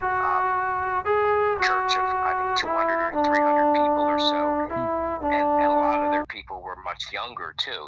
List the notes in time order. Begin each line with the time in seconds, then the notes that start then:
0.01 F#4
1.05 G#4
1.58 F#4
2.64 E4
3.12 D4
4.69 E4
5.21 D4